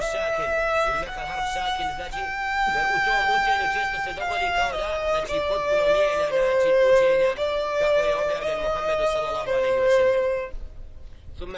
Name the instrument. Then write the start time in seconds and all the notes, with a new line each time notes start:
violin
0.00 E5
1.06 F#5
2.11 G5
4.20 F5
4.72 D#5
5.28 D5
6.30 C5
7.36 D5
8.41 D#5
9.45 C5